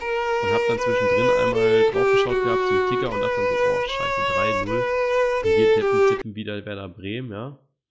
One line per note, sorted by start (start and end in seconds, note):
0.00 0.77 A#4
0.77 1.53 B4
1.53 1.92 A4
1.93 2.28 G4
2.28 3.06 F#4
3.10 3.88 B4
3.88 4.66 C#5
4.66 5.43 B4
5.43 5.80 A4
5.80 6.19 G4